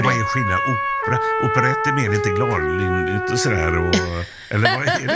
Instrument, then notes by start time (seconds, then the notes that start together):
trumpet
0.00 C#5
1.03 A4
2.06 G#4
2.56 F#4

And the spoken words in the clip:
operett. är skillnaden? Opera, operett är mer lite gladlyndigt och sådär. Och, eller vad är det